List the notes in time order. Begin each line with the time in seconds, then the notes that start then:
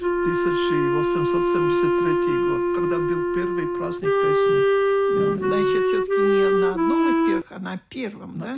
0.00 F4
4.02 G4
5.39 F#4
6.06 G4
6.74 E4